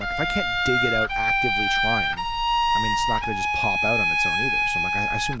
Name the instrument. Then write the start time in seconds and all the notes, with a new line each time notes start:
oboe
0.00 F5
1.09 G5
2.17 A#5
3.21 G#5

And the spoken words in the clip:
like, if I can't dig it out actively trying, I mean, it's not going to just pop out on its own either. So I'm like, I, I assumed